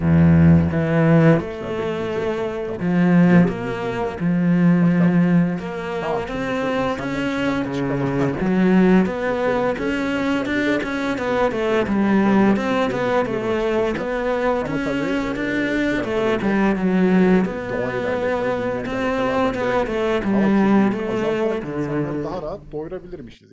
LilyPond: \new Staff \with { instrumentName = "cello" } { \time 4/4 \tempo 4 = 86 e,4 e4 a2 | f4 ais4 f2 | ais4 c'4 cis'4 cis4 | fis4 b4 cis'4 d'8 cis'8 |
b8 a8 g4 c'8 b8 a4 | b4 cis'4 d'4 a8 g8 | fis4 b2 c'4 | b8 a8 g4 a4 d4 | }